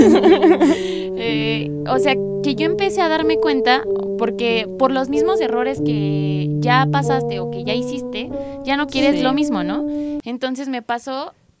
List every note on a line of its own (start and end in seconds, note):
0.00 0.62 G3
0.64 1.25 F#3
1.25 1.89 D3
1.92 2.55 G3
2.55 3.19 G#3
3.20 3.84 A3
3.84 4.47 G3
4.47 5.11 F#3
5.12 5.75 A3
5.76 7.02 D3
7.02 7.64 A#3
7.64 8.28 B3
8.29 8.93 C#4
8.96 10.20 D4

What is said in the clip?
Eh, o sea, que yo empecé a darme cuenta, porque por los mismos errores que ya pasaste o que ya hiciste, ya no quieres lo mismo, ¿no? Entonces me pasó